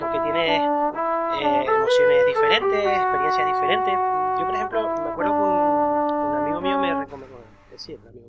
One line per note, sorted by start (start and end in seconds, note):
0.00 0.46 E4
0.46 0.93 D4
0.94 1.41 E4
1.41 1.64 D4
1.66 1.86 A4
1.86 2.33 B4
2.35 2.58 A4
2.60 2.84 G4
2.84 4.71 F#4
4.71 5.18 E4
5.18 6.60 D4
6.60 7.07 C#4